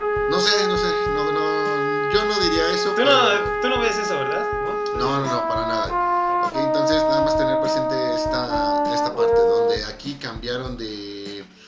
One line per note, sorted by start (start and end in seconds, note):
0.00 5.22 G#4
5.23 5.88 E4
5.88 6.52 F4
6.52 8.48 D#4
8.48 9.13 D4
9.14 9.79 A#3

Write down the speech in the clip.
No sé, no sé, no, no, yo no diría eso. Tú, pero... no, tú no ves eso, ¿verdad? No, no, no, para nada. Ok, entonces nada más tener presente esta, esta parte, donde aquí cambiaron de,